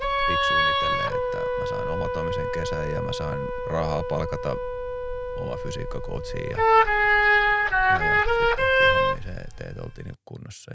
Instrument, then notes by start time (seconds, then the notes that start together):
oboe
0.00 C#5
1.10 B4
6.56 A4
6.85 G#4
7.70 F#4
7.99 G#4
8.26 A#4
8.57 C5